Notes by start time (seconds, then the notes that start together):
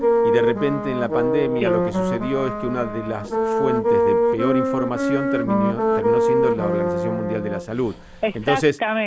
0.00 A#3
0.54 G#3
1.08 D#3
1.63 F3
1.92 F#3
2.18 G#3
3.30 A3
3.82 A#3
4.36 C4
4.93 C#4
5.45 G3
5.76 A3
6.01 A#3
6.57 F3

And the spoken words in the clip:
Y de repente en la pandemia lo que sucedió es que una de las fuentes de peor información terminó, terminó siendo la Organización Mundial de la Salud. Entonces,